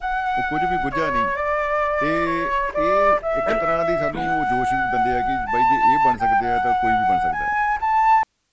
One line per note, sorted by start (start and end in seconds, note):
0.00 0.91 F#5
0.91 1.36 C#5
1.36 2.26 D5
2.26 2.71 C#5
2.74 3.19 D5
3.22 4.13 E5
4.15 5.46 F#5
5.46 6.15 A5
6.19 6.41 G5
6.41 7.32 F#5
7.32 7.78 G#5
7.80 8.23 A5